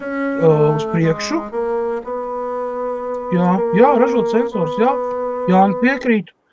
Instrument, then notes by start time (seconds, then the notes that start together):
bassoon
0.00 C#4
0.49 A3
1.02 G#3
1.51 A#3
2.04 B3
3.55 A#3
4.51 B3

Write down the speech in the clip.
uh, uz priekšu. Jā, jā, ražot sensors, jā, jā piekrītu.